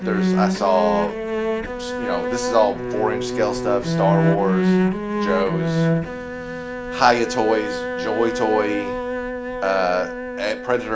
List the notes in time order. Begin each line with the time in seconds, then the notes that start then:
0.00 F#3
0.58 G#3
1.09 A3
1.65 B3
2.73 B2
3.83 E3
4.38 F#3
4.91 G#3
5.48 E3
6.04 B3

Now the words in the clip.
There's I saw, you know, this is all four inch scale stuff: Star Wars, Joe's, Hiya Toys, Joy Toy, uh, Predator